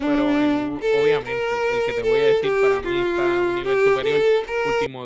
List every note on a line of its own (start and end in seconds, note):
0.00 0.80 D4
0.81 1.21 A4
1.25 2.02 A#4
2.02 2.42 A4
2.42 2.83 G4
2.84 3.64 F4
3.64 4.03 G4
4.03 4.43 A4
4.47 4.86 A#4